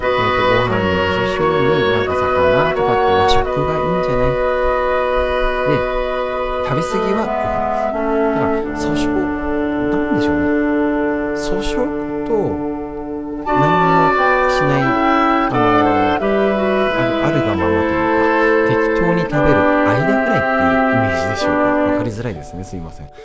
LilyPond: <<
  \new Staff \with { instrumentName = "flute" } { \time 4/4 \tempo 4 = 87 dis''4 cis''2 dis''8 e''8 | fis''4 dis''2.~ | dis''2~ dis''8 e''4.~ | e''8 fis''2.~ fis''8~ |
fis''2.~ fis''8 a''8~ | a''8 g''2 fis''4 e''8~ | e''4. c''2~ c''8 | d''4 e''2 d''4 | }
  \new Staff \with { instrumentName = "oboe" } { \time 4/4 b'4 ais'4 cis''4 b'4 | cis''4 b'2.~ | b'2.~ b'8 a'8~ | a'1~ |
a'2.~ a'8 d''8~ | d''4. e''4 d''8 c''8 b'8~ | b'4. a'2~ a'8 | g'1 | }
  \new Staff \with { instrumentName = "clarinet" } { \time 4/4 fis'1~ | fis'1~ | fis'2~ fis'8 b4 cis'8~ | cis'8 d'2.~ d'8~ |
d'2.~ d'8 fis'8~ | fis'4. e'4 a'4 g'8 | fis'8 e'2.~ e'8 | d'4 c'2 d'4 | }
  \new Staff \with { instrumentName = "bassoon" } { \time 4/4 b4 fis4 ais4 b4 | ais4 b2.~ | b2 a8 gis4 a8~ | a8 d,4 d2~ d8~ |
d2.~ d8 d'8 | cis'8 b4 cis'4 d'4 g8~ | g8 gis4 a2~ a8 | b4 c'2 b4 | }
>>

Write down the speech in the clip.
えーと、ご飯に味噌汁になんか魚とかって和食がいいんじゃない？で食べ過ぎは良くないです。だから訴訟なんでしょうね。粗食と何にもしないあのあるあるがままというか適当に食べる間ぐらいっていうイメージでしょうか？分かりづらいですね。すいません。